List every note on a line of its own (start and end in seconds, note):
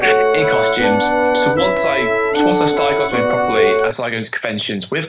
0.00 0.78 A3
0.00 0.39 F#4
0.00 0.78 C#5
0.00 1.56 F#5
0.40 0.79 E4
0.78 1.56 B3
0.78 1.56 D4
0.78 1.94 B4
1.56 2.35 C#4
1.56 2.33 E4
1.56 2.33 E5
1.94 3.11 A4
2.33 2.72 D4
2.33 3.89 F#5
2.72 3.11 C#4
2.72 3.11 E4
3.11 3.51 B3
3.11 3.89 F#4
3.11 3.52 D5
3.53 3.91 A3
3.53 3.91 C#5